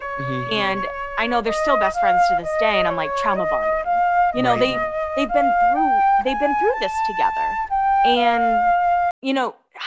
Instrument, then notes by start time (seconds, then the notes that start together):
flute
0.00 C#5
1.44 D#5
1.93 F5
2.42 D#5
2.88 C#5
3.35 D#5
3.84 F5
4.32 D#5
5.28 F5
5.74 G5
6.25 G#5
6.72 A5
7.69 G5
8.15 F5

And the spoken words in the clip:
Mhm. And I know they're still best friends to this day. And I'm like, trauma bonding. You know, Right. they they've been through they've been through this together. And, you know,